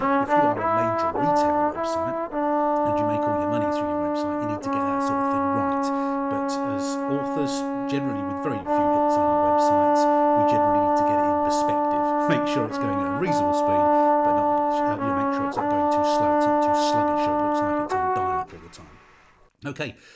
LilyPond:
\new Staff \with { instrumentName = "trombone" } { \time 4/4 \tempo 4 = 104 cis'8 d'8 e'4 d'4 e'4 | d'1 | cis'1~ | cis'2. d'4~ |
d'1~ | d'2 cis'4 d'4~ | d'2 cis'4 d'4~ | d'2. fis'4 | }